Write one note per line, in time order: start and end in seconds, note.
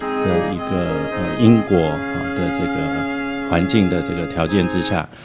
0.00 0.28 G#3
0.00 0.28 C4
0.00 0.54 D#4
0.00 0.55 G#4
0.28 0.52 G3
0.28 0.56 A#3
0.52 0.80 G#3
0.52 0.83 C4
0.52 4.99 G#4
0.52 1.68 D#5
0.83 1.10 A#3
0.83 1.10 C#4
1.10 1.36 C4
1.10 1.38 D#4
1.36 1.64 G#3
1.36 1.65 C4
1.65 4.43 C#4
1.65 4.45 C#4
1.65 4.45 F5
4.45 4.99 C4
4.45 4.99 D#4
4.45 4.99 G#5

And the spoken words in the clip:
的一个呃英国哈的这个环境的这个条件之下